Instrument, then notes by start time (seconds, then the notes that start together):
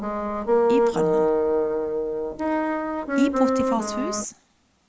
bassoon
0.00 G#3
0.45 A#3
0.92 D#3
2.38 D#4
3.07 C#4
3.32 C4
3.76 G#3